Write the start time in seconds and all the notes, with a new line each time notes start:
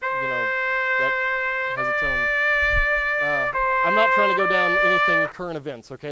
0.02 C5
1.76 D5
3.53 C5
4.38 D5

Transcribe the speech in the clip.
you know, that has its own Uh, I'm not trying to go down anything current events, okay?